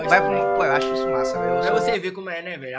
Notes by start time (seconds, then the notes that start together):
0.00 B3 G4 D5 G5
0.31 F5
0.66 C4 C5 E5
1.31 F3 A4 F5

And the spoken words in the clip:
Vai pra um... Pô, eu acho isso massa, velho. Pra sou- você ver como é, né, velho?